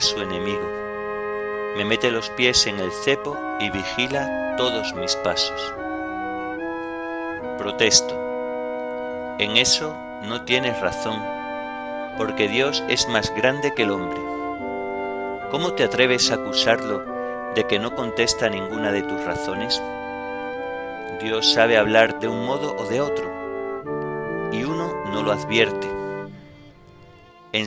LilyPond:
<<
  \new Staff \with { instrumentName = "trumpet" } { \time 4/4 \tempo 4 = 73 dis''1 | fis''4 gis''8 fis''8 e''4 fis''4 | gis''4 fis''2.~ | fis''8. g''2. a''16~ |
a''8. f''2. e''16~ | e''8. d''4 e''4 fis''4 g''16~ | g''2 fis''4 e''4~ | e''4 d''4 c''4 b'4 | }
  \new Staff \with { instrumentName = "horn" } { \time 4/4 c''1 | cis''4 dis''4 cis''4. b'8~ | b'1~ | b'8. d''2 c''8 ais'8 a'16~ |
a'4.~ a'16 g'4 b'4 c''16~ | c''8. b'4 a'2 b'16~ | b'4. a'4. b'4 | a'8 g'8 fis'8 g'8 a'8 fis'8 g'4 | }
  \new Staff \with { instrumentName = "trombone" } { \time 4/4 gis'1 | fis'8 e'8 dis'4 gis'4 fis'4 | e'4 dis'2.~ | dis'8. d'2 e'4~ e'16~ |
e'8. f'4 d'4 g'4~ g'16~ | g'8. fis'4 e'4 d'4~ d'16~ | d'4 e'4 d'2 | cis'4 a4 d'2 | }
  \new Staff \with { instrumentName = "tuba" } { \time 4/4 gis1 | dis'8 cis'8 c'4 cis'4 dis'4 | e'4 b2.~ | b2~ b8. c'4 cis'16~ |
cis'8. d'4 b4 g4 c'16~ | c'8. b4 cis'4 d'4 b16~ | b4 cis'4 d'4 g4 | a4 d8 e8 fis8 d8 g4 | }
>>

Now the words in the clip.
su enemigo. Me mete los pies en el cepo y vigila todos mis pasos. Protesto. En eso no tienes razón, porque Dios es más grande que el hombre. ¿Cómo te atreves a acusarlo de que no contesta ninguna de tus razones? Dios sabe hablar de un modo o de otro, y uno no lo advierte. En